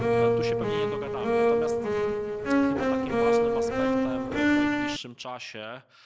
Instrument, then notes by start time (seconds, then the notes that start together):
double bass
0.00 A#3
0.62 G#3
1.23 A#3
1.83 G#3
2.45 C#4
2.78 C4
3.10 A#3
3.70 C4
4.34 D4